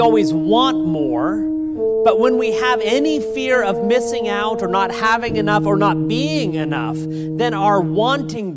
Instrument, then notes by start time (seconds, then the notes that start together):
tuba
0.00 D#4
1.75 A3
3.51 A#3
5.27 D#3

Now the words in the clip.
always want more, but when we have any fear of missing out or not having enough or not being enough, then our wanting